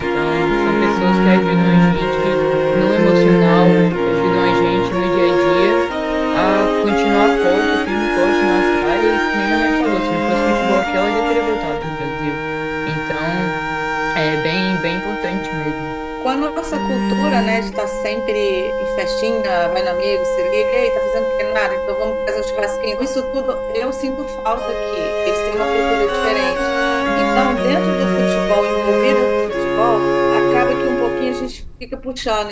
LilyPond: <<
  \new Staff \with { instrumentName = "violin" } { \time 4/4 \tempo 4 = 61 ais'2 c''2 | ais'4 cis''4 dis''4 f''8 fis''8 | gis''4 g''4 f''2 | g''1~ |
g''4 ais''4 gis''2~ | gis''1~ | gis''4 dis''4 f''8 fis''16 gis''16 fis''8 f''8 | dis''2 cis''2 | }
  \new Staff \with { instrumentName = "violin" } { \time 4/4 f'4 ais'2 a'4 | f'4 ais'4. gis'4. | ais'2 c''4 ais'4~ | ais'1~ |
ais'2 c''2~ | c''1~ | c''2 cis''2~ | cis''4 c''4 gis'2 | }
  \new Staff \with { instrumentName = "viola" } { \time 4/4 cis'2 fis'4 f'8 dis'8 | cis'4 f'4 dis'4 cis'8 dis'8 | f'4. dis'4 d'16 c'16 d'4 | dis'1~ |
dis'1~ | dis'1~ | dis'4 gis'2 cis'4 | ais'4 gis'4 f'2 | }
  \new Staff \with { instrumentName = "cello" } { \time 4/4 ais8 gis8 fis8 f8 dis4 f4 | ais,4 ais4 c'4 cis'4 | d'4 dis'4 gis4 ais4 | dis2. dis'4~ |
dis'4 g4 gis2~ | gis1~ | gis2 cis'8 c'8 ais8 gis8 | fis4 gis4 cis2 | }
>>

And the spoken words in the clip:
Então são pessoas que ajudam a gente no emocional, ajudam a gente no dia a dia a continuar forte, firme e forte na Austrália, e que nem minha mãe falou, se não fosse futebol aqui, ela já teria voltado para o Brasil. Então, é bem, bem importante mesmo. Com a nossa cultura, né, de estar sempre em festinha, vai no amigo, se liga, ei, tá fazendo que nada, então vamos fazer um churrasquinho. Isso tudo eu sinto falta aqui. Eles têm uma cultura diferente. Então, dentro do futebol, envolvida com o futebol, acaba que um pouquinho a gente fica puxando,